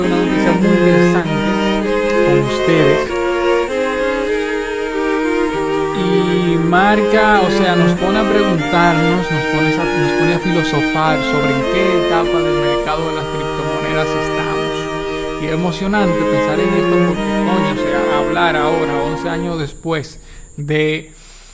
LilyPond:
<<
  \new Staff \with { instrumentName = "violin" } { \time 4/4 \tempo 4 = 98 gis'8 ais'8 c''4 dis''4 c''4 | dis''4 cis''4 c''4 ais'4~ | ais'2. c''4 | d''4 dis''4 f''4 g''4 |
gis''4 g''4 f''4 dis''4 | d''4 dis''2.~ | dis''2 c''4 cis''4 | dis''8 cis''8 c''4 ais'2 | }
  \new Staff \with { instrumentName = "violin" } { \time 4/4 dis'4 gis'4 ais'4 gis'4 | c''4 ais'4 gis'2 | g'8 f'8 g'2 gis'4~ | gis'4 g'4 ais'2~ |
ais'2 c''2 | ais'1~ | ais'2 gis'2 | ais'4 f'2. | }
  \new Staff \with { instrumentName = "viola" } { \time 4/4 c'4 f'4 dis'4. f'8 | fis'4 f'4 dis'2~ | dis'1 | f'4 dis'4 d'4 dis'4 |
f'4 dis'4 c'4 f'4~ | f'4 g'2.~ | g'2 dis'4 f'4 | dis'2 cis'2 | }
  \new Staff \with { instrumentName = "cello" } { \time 4/4 gis8 g8 f4 g4 gis4~ | gis16 a8. ais4 c'8 cis'8 dis'4~ | dis'4 dis2 gis4 | g8 f8 c'4 ais4 dis'4 |
d'4 dis'4 a2 | ais4 dis2.~ | dis2 gis4 g8 f8 | g4 a4 ais2 | }
>>